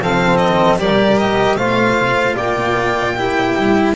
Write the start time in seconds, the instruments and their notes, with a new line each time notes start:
0.00 double bass F3, cello C4, saxophone A4, violin F5
0.37 violin D#5
0.77 double bass G3, cello G4, saxophone A#4, violin D5
1.18 violin D#5
1.56 double bass A3, cello F4, saxophone C5, violin F5
2.34 double bass A#3, saxophone D5, violin G5
3.14 cello E4, saxophone G4
3.56 double bass G3